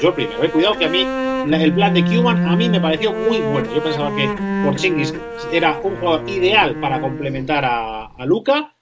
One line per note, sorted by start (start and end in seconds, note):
0.00 0.73 A#3
0.74 1.47 C4
1.49 2.95 F3
2.96 3.65 A3
3.65 4.00 A#3
4.00 4.37 G#3
4.38 4.75 G3
4.77 5.14 D#3
5.16 5.84 A#3
5.84 6.58 A#2
6.61 7.34 D#3